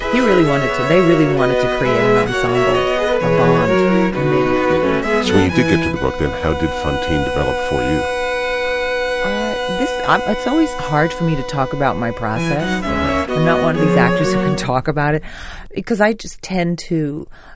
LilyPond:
<<
  \new Staff \with { instrumentName = "violin" } { \time 4/4 \tempo 4 = 131 e''2. dis''4 | e''4 fis''8 e''8 dis''4 cis''4~ | cis''4 b'2 e''8 fis''8 | gis''4 fis''2.~ |
fis''1~ | fis''1~ | fis''2. gis''8 fis''8 | e''4 dis''4 cis''2 | }
  \new Staff \with { instrumentName = "violin" } { \time 4/4 b'4 cis''2 b'4~ | b'4 cis''4. b'4. | ais'4 fis'2 gis'8 a'8 | b'1~ |
b'1~ | b'1~ | b'1~ | b'8 cis''8 fis'4 gis'4 fis'4 | }
  \new Staff \with { instrumentName = "viola" } { \time 4/4 gis'2 fis'2 | gis'4 fis'4. gis'16 a'16 gis'4 | fis'8 e'8 dis'4. cis'8 b4 | e'4 dis'2.~ |
dis'1~ | dis'1~ | dis'2. e'8 dis'8 | cis'4 b2 ais4 | }
  \new Staff \with { instrumentName = "cello" } { \time 4/4 e'8 dis'8 cis'8 b8 ais4 b4 | gis4 ais4 b4 e4 | fis4 b,4 b8 a8 gis8 fis8 | e4 b2.~ |
b1~ | b1~ | b2. e8 fis8 | gis8 ais8 b4 f4 fis4 | }
>>